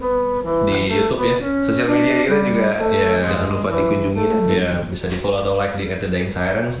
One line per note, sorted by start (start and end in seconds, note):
0.00 0.43 B3
0.43 0.88 E3
0.88 1.11 A3
1.16 1.39 B3
1.39 1.85 C#4
1.85 2.28 D4
2.28 2.74 G3
2.78 3.20 A3
3.20 3.67 G#3
3.69 4.14 E3
4.14 4.60 A3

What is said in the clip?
Di YouTube ya. Sosial media kita juga Iya. jangan lupa dikunjungi dan di- Ya, bisa di follow atau like di The Dying Sirens